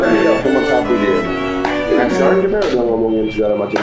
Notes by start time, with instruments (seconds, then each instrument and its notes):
0.00 cello A3, viola E4, violin C#5 A5
0.41 cello D4, viola D4, violin A4 F#5
0.82 cello G#3, violin B4 E5
1.23 cello A#3, viola C#4, violin F#4
1.65 cello B3, viola D4, violin D5
1.85 viola E4, violin G#4
2.07 cello F#3, viola F#4, violin A#4 C#5